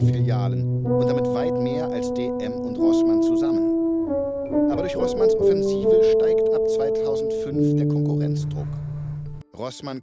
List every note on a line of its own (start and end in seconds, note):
0.00 0.84 B2
0.84 2.77 B3
2.77 4.07 E4
4.07 4.50 C#4
4.52 4.74 D4
4.74 4.96 C#4
4.98 5.17 B3
5.17 5.38 A3
5.39 5.81 G3
5.81 7.51 A3
7.51 8.38 D3